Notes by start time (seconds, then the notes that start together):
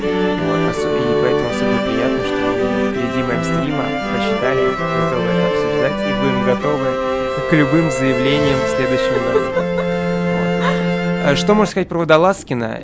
0.00 F#3 D4 A4 D5
0.36 E3 G4
0.73 D3 A3 F#4
1.47 G3 B3 G4
1.82 A3 C4
2.21 B3 D4
2.57 G3 B3
2.93 C4 E5
3.30 E3
3.68 D3 D5 F5
3.99 G3 B3
4.22 A3
4.41 C3 G3 E5
4.76 E3 G4 C5
5.13 F3 A4 D5
5.49 D3
5.87 G3 G4 B4
6.59 C4 C5 E5
7.32 A#3
8.04 A3 A4
8.78 C4 A#4
9.18 G4
9.51 F3 A4 F5